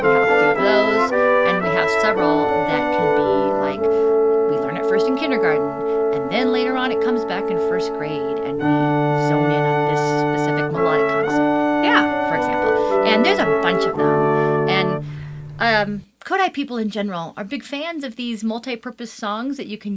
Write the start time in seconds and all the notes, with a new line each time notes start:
0.00 A3 C4 A4 F5
0.28 B3 D4
0.55 C4 E4 G4 E5
0.82 A4
0.95 F4
1.07 B3 G4 B4 D5
1.60 C#4 E4 A4 E5
2.16 D4 F#5
2.46 C#4
2.69 B3 B4
2.99 A3
3.23 G3 E5
3.76 A3 C#4 A4
8.58 D3 D4 F#5
10.72 A3 C#4 E5
11.23 D4 F#5
11.29 D4
12.07 C#4
12.34 B3 B4
12.62 A3
12.88 G3 E5
13.40 A3 C#4 A4
13.70 G4
13.93 D3 A3 F#4 D5